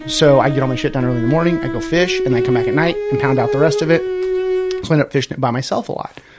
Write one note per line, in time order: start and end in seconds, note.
0.00 0.96 D#4
0.98 1.94 E4
1.94 2.89 F#4
2.89 3.84 G#4
3.84 4.81 F#4